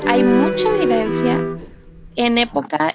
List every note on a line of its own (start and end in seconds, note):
0.00 0.52 G3
0.00 0.26 D4
0.00 1.05 B4
0.29 0.54 E4
0.52 1.04 D#3
0.52 1.04 F#3
0.52 1.03 F#4
1.03 1.59 E3
1.03 1.56 B3
1.03 1.55 E4
1.03 1.57 G4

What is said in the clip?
hay mucha evidencia en época